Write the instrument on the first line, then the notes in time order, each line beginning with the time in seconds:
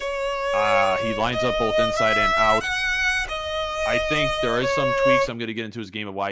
violin
0.00 C#5
1.32 D#5
1.96 E5
2.60 F#5
3.28 D#5
4.61 C#5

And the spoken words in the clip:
Uh, he lines up both inside and out. I think there is some tweaks I'm going to get into his game of why